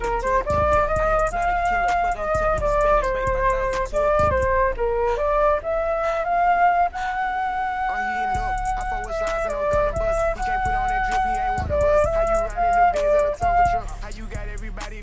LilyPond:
\new Staff \with { instrumentName = "flute" } { \time 4/4 \tempo 4 = 139 ais'8 c''8 d''4 dis''4 f''4~ | f''4 dis''4 d''4 c''4~ | c''4 d''4 c''4 ais'4 | d''4 e''4. f''4. |
fis''1~ | fis''4 e''4 d''4 e''4 | fis''2. d''4 | e''4 f''4 d''4 f''4 | }